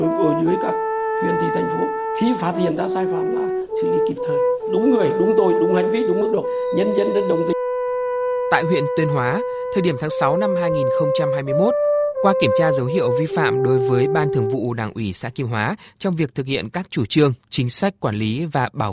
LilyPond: \new Staff \with { instrumentName = "horn" } { \time 4/4 \tempo 4 = 131 e'4 a'2.~ | a'4. e'8 fis'2 | a'4 b'4 a'2~ | a'2 b'2~ |
b'1~ | b'2 c''2~ | c''4 d''4. c''4. | b'4 g'2. | }